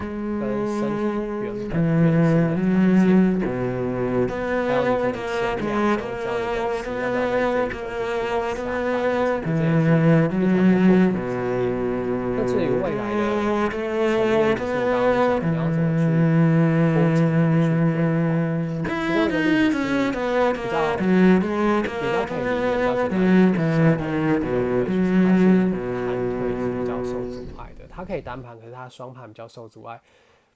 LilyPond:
\new Staff \with { instrumentName = "cello" } { \time 4/4 \tempo 4 = 70 gis2 e4 fis4 | b,4 b4 ais8 gis8 ais4 | b4 ais4 b4 e4 | fis4 b,2 gis4 |
a4 b4 e2~ | e2 e'8 dis'8 cis'8 b8 | ais8 fis8 gis8 ais8 b4 fis8 e8 | dis8 b,8 fis4 b,2 | }